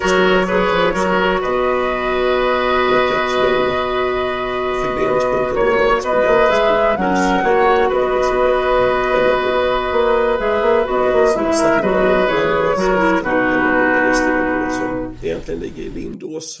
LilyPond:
<<
  \new Staff \with { instrumentName = "flute" } { \time 4/4 \tempo 4 = 127 cis''2. dis''4~ | dis''1~ | dis''2.~ dis''8. cis''16~ | cis''8. dis''4 e''4 fis''4~ fis''16~ |
fis''8. dis''2.~ dis''16~ | dis''2 e''4 dis''4 | e''4 dis''4 cis''2 | b'1 | }
  \new Staff \with { instrumentName = "oboe" } { \time 4/4 ais'4 b'4 ais'4 b'4~ | b'1~ | b'2.~ b'8. cis''16~ | cis''8. b'2 ais'4 cis''16~ |
cis''8. b'2.~ b'16~ | b'1~ | b'8 ais'8 b'2 ais'4 | fis'1 | }
  \new Staff \with { instrumentName = "clarinet" } { \time 4/4 fis'4 gis'4 fis'2~ | fis'1~ | fis'1~ | fis'4.~ fis'16 gis'4 cis'4 fis'16~ |
fis'1~ | fis'2 gis'4 fis'4 | e'4 fis'4 gis'4 fis'8 e'8 | dis'1 | }
  \new Staff \with { instrumentName = "bassoon" } { \time 4/4 fis4. f8 fis4 b,4~ | b,1~ | b,2~ b,8. b4 ais16~ | ais8. b8 ais8 gis4 fis4 ais16~ |
ais8. b2.~ b16~ | b4 ais4 gis8 ais8 b8 ais8 | gis4 fis4 e4 fis4 | b,1 | }
>>